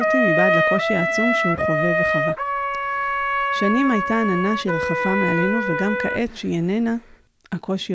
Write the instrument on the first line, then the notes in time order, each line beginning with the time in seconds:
trumpet
0.00 D#5
0.78 E5
1.57 D#5
2.37 C#5
4.66 B4